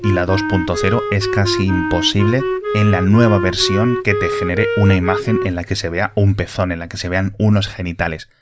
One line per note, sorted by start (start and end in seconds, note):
0.00 0.24 F4
0.25 0.69 D#4
0.69 1.17 G#4
1.17 1.41 F#4
1.41 1.64 F4
1.64 2.12 D#4
2.16 2.36 F4
2.36 2.60 F#4
2.60 3.08 G#4
3.10 3.55 F4
3.55 4.03 F#4
4.05 4.52 G#4
4.52 4.99 A#4
5.00 5.23 G#4
5.23 5.47 F#4